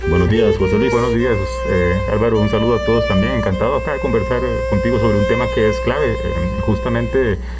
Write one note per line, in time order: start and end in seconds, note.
0.01 0.30 G4
0.31 0.59 A4
0.59 1.17 A#4
1.18 2.34 C5
2.34 3.51 D5
3.51 7.33 C5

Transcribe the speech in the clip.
Buenos días, José Luis. Buenos días, eh, Álvaro. Un saludo a todos también. Encantado acá de conversar contigo sobre un tema que es clave. Justamente